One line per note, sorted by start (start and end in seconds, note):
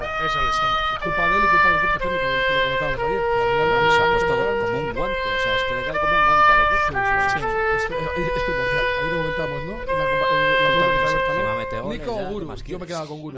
0.00 0.98 D#5
1.01 1.99 D5
1.99 2.97 C5
2.97 4.94 A#4
4.95 5.93 C5
5.93 6.91 D5
6.93 7.40 G4
7.40 7.89 A4
7.90 9.86 B4
9.86 11.83 C5